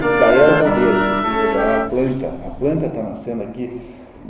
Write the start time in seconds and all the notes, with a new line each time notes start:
0.00 A#3 D4 D5 F5
0.32 A3 C5
0.63 G3 A#4 E5
1.22 A3 C#4 A4
1.57 G4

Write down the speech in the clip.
da erva verde, ou seja, da planta. A planta está nascendo aqui